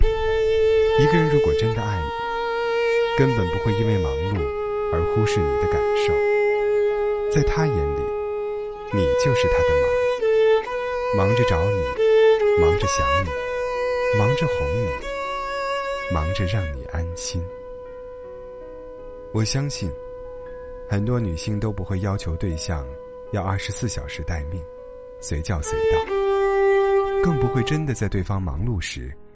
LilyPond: \new Staff \with { instrumentName = "violin" } { \time 4/4 \tempo 4 = 69 a'2 ais'2~ | ais'4 gis'2.~ | gis'2~ gis'16 b'4. a'16~ | a'16 b'4. a'8 gis'8 cis''8 b'8.~ |
b'4~ b'16 cis''2 b'8.~ | b'1~ | b'1~ | b'4. a'8 g'2 | }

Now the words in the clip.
一个人如果真的爱你，根本不会因为忙碌而忽视你的感受。在他眼里，你就是他的忙，忙着找你，忙着想你，忙着哄你，忙着让你安心。我相信，很多女性都不会要求对象。要二十四小时待命，随叫随到。更不会真的在对方忙碌时